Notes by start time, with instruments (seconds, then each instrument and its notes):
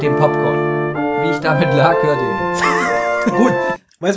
0.00 tuba D3, trombone A3, horn F4, trumpet D5
0.94 tuba D4, trombone D4, horn A4, trumpet F5
1.40 tuba C4, trombone E4, horn C5, trumpet G5
1.65 tuba A#3
1.88 tuba A3, trombone F4, trumpet A5
2.14 tuba G3, horn A#4
2.36 tuba F3, horn C5
2.62 horn A4
2.82 tuba A#3, horn D5, trumpet F5
3.29 tuba F4, horn C5, trumpet A5
3.53 trombone E4